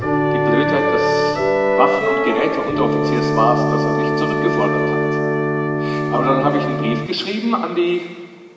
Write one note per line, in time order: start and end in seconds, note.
0.00 0.65 D3
0.00 2.02 D4
0.00 0.67 F#4
0.00 1.34 D5
0.65 1.33 F#3
0.65 1.35 A4
1.34 1.99 G3
1.34 2.01 B4
1.34 2.35 E5
1.99 2.67 A3
1.99 2.70 C#4
1.99 2.69 A4
2.36 7.07 D5
2.69 7.07 D3
2.69 7.07 A3
2.69 7.07 F#4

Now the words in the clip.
die Blödheit des Waffen- und Geräteunteroffiziers war, dass er mich zurückgefordert hat. Aber dann habe ich einen Brief geschrieben an die